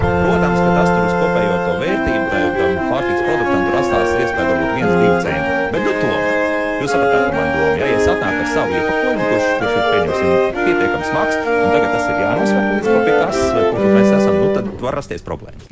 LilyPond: <<
  \new Staff \with { instrumentName = "clarinet" } { \time 4/4 \tempo 4 = 131 f''1 | g''2~ g''8 gis''4.~ | gis''8 g''2 f''4 g''8~ | g''8 gis''2~ gis''8 f''4 |
g''4 gis''2 g''4 | gis''8 g''8 f''4 dis''4 f''4 | g''4 f''2 g''4 | f''4 e''4 d''2 | }
  \new Staff \with { instrumentName = "violin" } { \time 4/4 c''1~ | c''2.~ c''8 cis''8~ | cis''4. c''8 ais'8 gis'4 ais'8~ | ais'8 c''2~ c''8 gis'4 |
ais'4 gis'4 ais'2 | c''4 d''4 c''4 ais'4~ | ais'1 | a'4 g'8 a'8 b'2 | }
  \new Staff \with { instrumentName = "horn" } { \time 4/4 a'1 | e'4 f'8 g'8 e'8 f'4.~ | f'4. e'4 c'4 cis'8~ | cis'8 dis'2~ dis'8 cis'4~ |
cis'4 dis'4 ais4 dis'4~ | dis'4 ais'8 gis'8 g'4 f'4 | dis'4 d'2. | c'8 d'8 e'8 f'8 g'2 | }
  \new Staff \with { instrumentName = "double bass" } { \time 4/4 f1 | c'4 d'8 e'8 c'8 f'8 dis'8 cis'8 | c'8 ais4 c'4 f4 ais8~ | ais8 gis2~ gis8 cis'8 c'8 |
ais4 c'4 d'4 dis'4 | gis4 ais4 c'4 d'4 | dis'4 ais2 g4 | a8 b8 c'4 g2 | }
>>